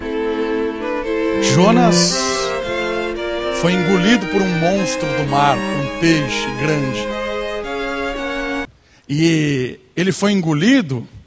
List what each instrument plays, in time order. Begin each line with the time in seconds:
0.00 cello A3, viola C4, violin E4 A4
0.79 viola D4, violin B4
1.01 viola E4, violin A4 C5
1.33 cello G3
1.57 cello F3, viola F4
1.82 violin B4 D5
2.08 cello C4, viola G4, violin C5 E5
2.36 cello A#3
2.61 cello A3, viola F4, violin F5
3.14 cello A#3, violin A#4 D5
3.42 cello C4
3.69 cello D4, violin F5
4.20 viola D#4, cello D#4, violin G5
4.48 cello D4
4.75 cello C4, violin C5 G#5
4.99 cello A#3, violin G5
5.25 cello G#3, violin C#5 A#5
5.52 cello G3
5.80 cello G#3, violin G#5
6.04 violin C5
6.28 violin A#4
6.57 violin C5
7.09 viola G#4, violin D#5
7.63 cello C#4, violin C#5 F5
8.14 cello A#3, viola C#4, violin F#5